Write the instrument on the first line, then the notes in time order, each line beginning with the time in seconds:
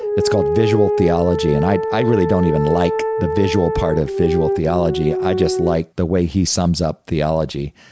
horn
0.00 G#4
1.15 A4
4.04 G4
4.62 F#4